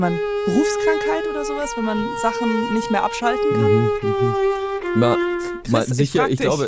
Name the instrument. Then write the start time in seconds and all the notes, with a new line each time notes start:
violin
0.00 G#4
1.61 A#4
3.21 G#4
4.01 G4
4.82 F4